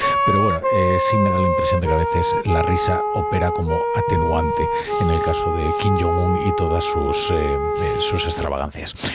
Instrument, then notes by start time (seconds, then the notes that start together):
saxophone
0.00 C#5
0.61 C5
1.83 A#4
2.43 G#4
3.65 A#4
4.84 G#4